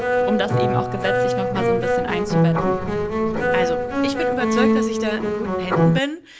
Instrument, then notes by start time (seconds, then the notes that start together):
double bass
0.00 B3
0.51 B2
1.02 B3
1.57 A#3
1.81 B3
2.07 G#3
2.30 E3
2.60 F#3
2.86 G#3
3.10 A3
3.40 B3
3.90 C#4
4.15 B3
4.39 A3
5.22 G#3
5.45 F#3
5.75 E3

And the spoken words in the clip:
um das eben auch gesetzlich noch mal so ein bisschen einzubetten. Mhm. Also, ich bin überzeugt, dass ich da in guten Händen bin.